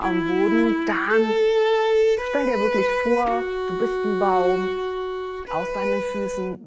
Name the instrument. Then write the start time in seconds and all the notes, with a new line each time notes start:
violin
0.02 E4
1.09 A4
2.17 B4
3.28 F#4
5.46 B4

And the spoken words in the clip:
am Boden, dann stell dir wirklich vor, du bist ein Baum, aus deinen Füßen